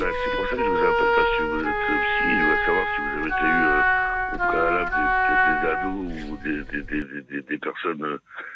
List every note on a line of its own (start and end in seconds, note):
0.00 0.55 B4
0.57 1.63 A#4
1.63 3.27 G#4
3.29 4.38 F#4
4.38 4.90 F4
4.90 5.99 F#4